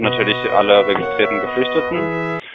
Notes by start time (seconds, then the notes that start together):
0.01 B2 F#4 B4 D#5
0.47 B3
0.72 E5
0.96 A#3 C#5 F#5
1.22 E5
1.43 B3 B4 D#5
1.93 E3 G#4 E5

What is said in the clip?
natürlich alle registrierten Geflüchteten.